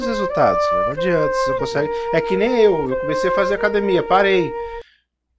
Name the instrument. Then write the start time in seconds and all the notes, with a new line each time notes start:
flute
0.00 C5
0.29 D5
0.96 C5
1.59 A#4
2.89 C5
3.56 A#4